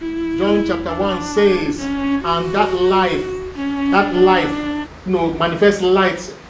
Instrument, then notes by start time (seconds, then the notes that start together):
viola
0.01 E4
0.88 D4
1.78 C#4
2.21 F#4
3.55 C#4
3.99 D4